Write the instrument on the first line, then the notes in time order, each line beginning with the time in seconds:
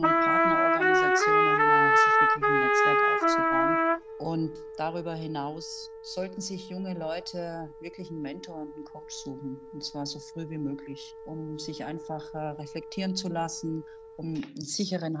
trumpet
0.03 E4
0.80 F#4
1.20 G#4
1.58 A4
2.41 G#4
3.21 E4
3.99 A4